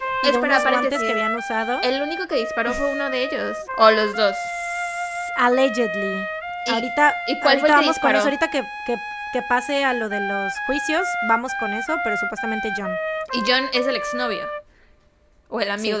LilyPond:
\new Staff \with { instrumentName = "trumpet" } { \time 4/4 \tempo 4 = 131 c''4 d''4 e''4 g''4~ | g''4 dis''2. | c''4 f''2. | dis''2 f''2~ |
f''4 g''4 gis''2~ | gis''2 g''4 gis''4 | f''4 g''4 f''4 g''4 | dis''4 c''4 d''2 | }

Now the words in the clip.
y de Espera, unos guantes paréntesis. que habían usado. El único que disparó fue uno de ellos. O los dos. Allegedly. ¿Y- ahorita y cuál fue el que vamos con eso. Ahorita que, que, que pase a lo de los juicios, vamos con eso, pero supuestamente John. Y John es el exnovio. O el amigo Sí.